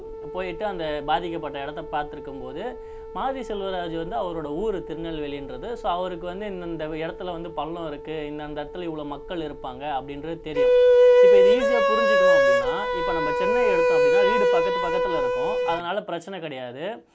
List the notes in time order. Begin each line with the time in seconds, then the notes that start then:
0.00 A4
10.55 B4
11.59 C#5
12.63 B4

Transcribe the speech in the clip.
போயிட்டு அந்த பாதிக்கப்பட்ட இடத்த பார்த்துருக்கும் போது மாரி செல்வராஜ் வந்து அவரோட ஊர் திருநெல்வேலின்றது. ஸோ அவருக்கு வந்து இந்தந்த இடத்துல வந்து பள்ளம் இருக்குது இந்தந்த இடத்துல இவ்வளோ மக்கள் இருப்பாங்க அப்படின்றது தெரியும். இப்போ இது ஈஸியாக புரிஞ்சுக்கணும் அப்படின்னா இப்போ நம்ம சென்னை எடுத்தோம் அப்படின்னா வீடு பக்கத்து பக்கத்தில் இருக்கும். அதனால் பிரச்சனை கிடையாது.